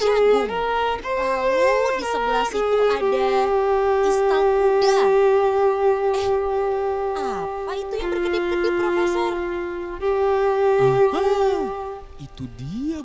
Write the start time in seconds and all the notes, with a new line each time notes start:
0.00 G#4
0.49 A#4
1.03 C5
2.01 A#4
2.52 G#4
3.00 G4
8.01 F4
10.00 G4